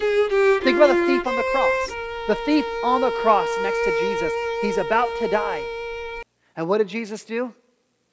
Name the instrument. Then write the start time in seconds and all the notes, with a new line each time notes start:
violin
0.00 G#4
0.30 G4
0.62 F4
1.25 C5
1.88 A#4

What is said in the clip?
Think about the thief on the cross. The thief on the cross next to Jesus, he's about to die. And what did Jesus do?